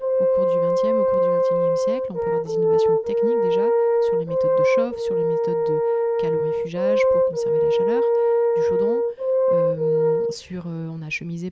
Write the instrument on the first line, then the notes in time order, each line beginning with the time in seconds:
horn
0.00 C5
2.14 A#4
2.45 A4
3.03 A#4
4.27 C5
4.88 A#4
6.73 C5
7.33 A#4
9.18 C5
9.77 A#4